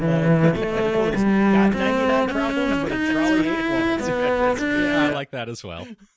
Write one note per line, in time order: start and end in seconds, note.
0.00 0.55 E3
0.55 1.12 A3
1.15 1.72 G3
1.73 2.29 C4
2.29 2.86 C#4
2.90 3.45 D#4
3.45 3.99 E4
3.99 4.56 B3
4.58 5.13 D4